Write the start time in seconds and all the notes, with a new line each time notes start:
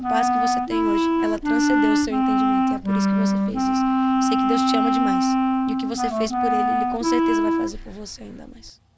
0.00 B3
0.67 E4
1.42 D4
2.08 C4
2.82 G3
3.53 C4
5.95 B3
6.10 A3
6.29 B3
7.00 E4